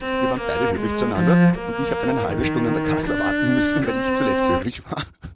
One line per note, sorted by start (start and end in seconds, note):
0.00 0.37 C4
0.37 0.75 A#3
0.76 1.14 G#3
1.17 1.54 F3
1.54 2.28 A#3
2.28 3.05 D#3
3.06 3.83 D4
3.85 4.62 C4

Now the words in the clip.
wir waren beide höflich zueinander und ich habe dann eine halbe Stunde an der Kasse warten müssen, weil ich zuletzt höflich war,